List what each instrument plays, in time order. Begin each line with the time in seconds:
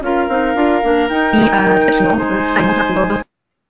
0.00 bassoon C#4, clarinet F4, oboe A#4, flute F5
0.28 bassoon C4, clarinet D#4
0.54 bassoon D4, clarinet F4
0.82 bassoon A#3, clarinet D4
1.08 bassoon D#4, clarinet D#4, flute G5
1.62 bassoon D#3
2.17 bassoon G#3, oboe C5, flute G#5